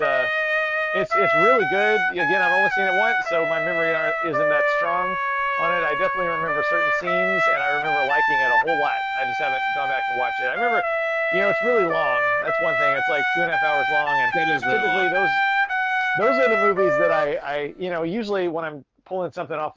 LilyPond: \new Staff \with { instrumentName = "trumpet" } { \time 4/4 \tempo 4 = 111 dis''2 e''4 fis''4 | gis''4 fis''4 e''2 | d''4 cis''2. | d''4 e''4 fis''8 g''8 a''4 |
g''2.~ g''8 f''8 | e''2 d''4 e''4 | fis''4 g''4 a''8 g''8 fis''4 | g''4 fis''4 e''4 d''4 | }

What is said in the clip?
Uh, it's, it's really good. Again, I've only seen it once, so my memory isn't that strong on it. I definitely remember certain scenes, and I remember liking it a whole lot. I just haven't gone back to watch it. I remember you know, it's really long. That's one thing. It's like two and a half hours long, and typically long. those those are the movies that I, I, you know, usually when I'm pulling something off